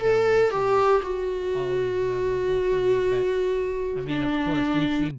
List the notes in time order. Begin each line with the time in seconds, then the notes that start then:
0.00 A4
0.50 G4
1.02 F#4
4.07 D4